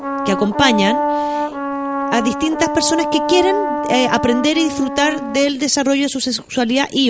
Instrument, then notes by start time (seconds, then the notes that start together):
trombone
0.00 C#4
0.53 D4
1.50 C#4
2.52 D4
4.50 C#4